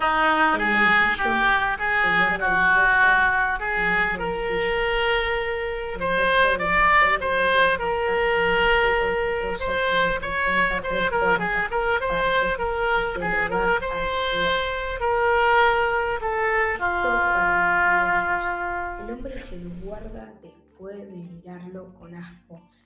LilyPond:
\new Staff \with { instrumentName = "oboe" } { \time 4/4 \tempo 4 = 100 dis'4 gis'4 g'4 gis'4 | fis'2 gis'4 ais'4~ | ais'2 c''4 d''4 | c''4 ais'2. |
c''4 cis''4 c''8 ais'8 gis'8 ais'8 | c''4 ais'4 gis'8 ais'8 c''4~ | c''4 ais'2 a'4 | f'1 | }